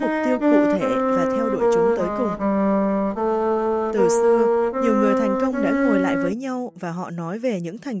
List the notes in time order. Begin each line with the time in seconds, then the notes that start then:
0.00 D#4
0.39 D4
0.79 C4
1.58 A#3
1.97 G#3
2.38 G3
3.14 A3
3.96 A#3
4.72 C4
5.51 C#4